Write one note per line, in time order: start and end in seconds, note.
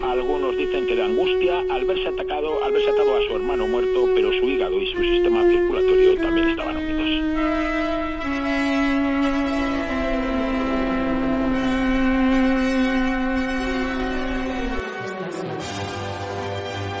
0.00 2.44 F#4
2.48 3.28 G#4
3.28 4.92 F#4
4.93 5.75 F4
5.75 6.16 F#4
6.17 6.58 E4
6.58 8.22 D#4
8.22 9.87 C#4
9.87 14.80 C4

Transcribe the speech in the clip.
Algunos dicen que de angustia al verse atacado, al verse atado a su hermano muerto, pero su hígado y su sistema circulatorio también estaban unidos.